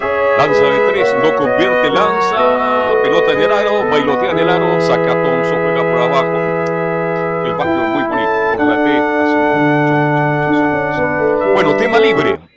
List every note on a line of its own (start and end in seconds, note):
0.00 0.48 C#4
0.00 0.94 G#4
0.00 0.47 C#5
0.00 1.43 E5
0.47 0.96 G#3
0.47 0.94 B4
0.94 1.42 A#3
0.94 3.34 F#4
0.94 1.66 C#5
1.42 1.90 B3
1.42 1.90 D#5
1.67 1.88 B4
1.88 2.37 F#3
1.88 2.36 A#4
1.88 2.38 C#5
2.37 2.84 B3
2.37 8.10 B4
2.37 4.28 D#5
2.86 3.34 A3
3.34 3.81 G#3
3.34 3.79 G#4
3.79 4.28 B3
3.79 4.03 A4
4.06 4.29 F#4
4.28 7.61 E3
4.28 7.63 G#4
4.28 7.59 E5
7.59 8.56 E4
7.59 8.10 E4
7.59 8.07 G5
8.10 8.57 C#4
8.10 10.96 A4
8.10 8.57 A5
8.56 11.90 D4
8.56 9.52 D4
8.56 11.39 F#5
9.52 10.47 D3
10.47 10.70 D4
10.72 10.95 C#4
10.96 11.18 B3
10.96 11.91 B4
11.18 11.42 A3
11.39 11.90 G3
11.39 12.34 E5
11.90 12.36 A3
11.90 12.36 C#4
11.90 12.13 A4
12.13 12.36 G4